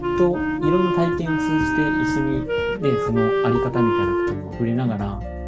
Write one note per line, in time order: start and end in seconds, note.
0.00 0.30 F4
0.30 0.59 D#4
0.59 1.21 F4
1.22 2.45 D#4
2.45 2.77 A#4
2.80 3.11 G#4
3.12 3.71 G4
3.71 4.33 F4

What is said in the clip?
といろんな体験を通じて一緒にねそのあり方みたいなことも触れながら